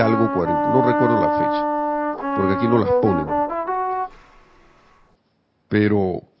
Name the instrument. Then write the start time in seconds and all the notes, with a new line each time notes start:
trombone
0.00 C#4
0.43 D4
2.21 C#4
2.82 B3
3.03 C#4
3.28 D4
3.49 E4
3.66 F#4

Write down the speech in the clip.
algo, 40, no recuerdo la fecha, porque aquí no las ponen. Pero